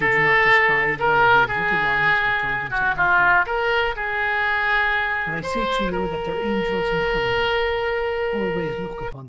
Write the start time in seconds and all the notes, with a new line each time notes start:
0.00 A4
0.99 A#4
1.47 G#4
2.70 F#4
2.96 F4
3.46 A#4
3.96 G#4
5.42 C5
5.92 A#4